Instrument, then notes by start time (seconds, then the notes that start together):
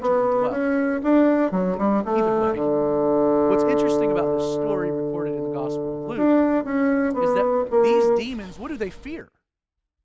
bassoon
0.00 B3
0.50 C#4
1.03 D4
1.51 F#3
1.77 G3
2.04 A3
2.54 D3
6.16 D4
6.64 C#4
7.13 B3
7.70 A#3